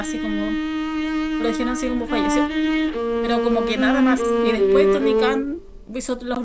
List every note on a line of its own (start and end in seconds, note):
0.00 2.07 D#4
2.09 2.49 D4
2.49 2.90 D#4
2.94 3.75 A#3
3.75 4.17 C4
4.18 4.57 A#3
4.57 4.98 G3
5.00 5.42 A3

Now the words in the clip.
así como lo dijeron así como falleció. Pero como que nada más. Y después Tony Khan hizo los,